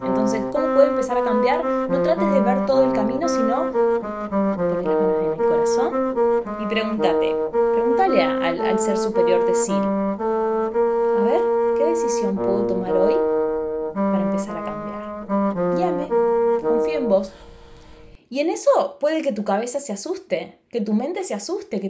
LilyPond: \new Staff \with { instrumentName = "bassoon" } { \time 4/4 \tempo 4 = 112 c4 c'4 b4 c'8 f8 | g4 c4 c'4 ais8 gis8 | g8 f8 dis4 ais4 c'8 ais8 | gis4 dis4 ais4 c'4 |
a4 ais4 g4 a4 | ais2. ais,4 | dis2 g4 gis4~ | gis8 g8 f4 ais4 dis4 | }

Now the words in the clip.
Entonces, ¿cómo puede empezar a cambiar? No trates de ver todo el camino, sino poner las manos en el corazón y pregúntate, pregúntale al, ser superior de SIL. A ver, ¿qué decisión puedo tomar hoy para empezar a cambiar? Llame, confío en vos. Y en eso puede que tu cabeza se asuste, que tu mente se asuste, que